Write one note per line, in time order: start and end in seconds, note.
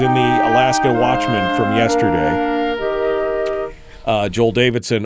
0.00 0.95 D#4
0.00 1.42 D#4
0.00 0.92 G4
0.00 0.92 G5
0.92 1.86 G#3
0.92 1.85 C5
0.92 2.77 F5
1.43 1.62 D4
1.62 1.83 C4
1.83 2.79 A#3
1.83 2.76 D4
1.83 3.72 A#4
2.77 3.71 D#3
2.77 3.70 G4
2.77 3.70 D#5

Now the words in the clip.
in the Alaska Watchman from yesterday. Uh, Joel Davidson